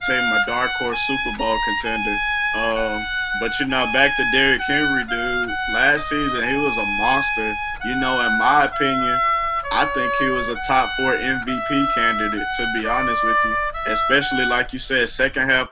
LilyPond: \new Staff \with { instrumentName = "oboe" } { \time 4/4 \tempo 4 = 131 f''4 fis''4 gis''4 ais''4 | gis''2 fis''2 | gis''2 fis''4 f''4 | fis''4 dis''4 gis''2~ |
gis''4 fis''2 e''4~ | e''4 cis''2 fis''4~ | fis''4 e''2 fis''4 | d''2 e''4 fis''4 | }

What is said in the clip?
team a dark horse Super Bowl contender. Um, but you know, back to Derrick Henry, dude. Last season he was a monster. You know, in my opinion, I think he was a top four MVP candidate. To be honest with you, especially like you said, second half